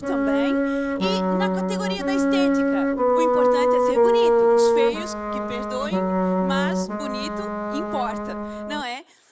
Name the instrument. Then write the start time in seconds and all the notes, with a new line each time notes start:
bassoon
0.01 C#4
0.99 F#3
1.98 C#4
2.96 B3
3.93 A#3
4.92 G#3
5.90 F#3
6.87 G#3